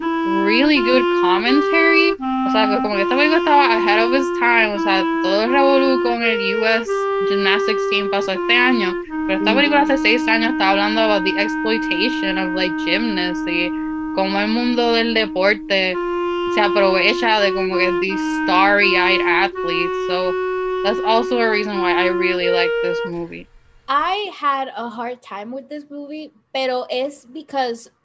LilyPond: \new Staff \with { instrumentName = "clarinet" } { \time 4/4 \tempo 4 = 83 e'4 f'4 g'4 c'4 | f'2~ f'8 e'4 f'8~ | f'8 ais'4 g'2 f'8~ | f'8 dis'2.~ dis'8~ |
dis'1~ | dis'2 f'2 | fis'8 f'8 dis'4 f'4 fis'4~ | fis'2 f'4 ais'4 | }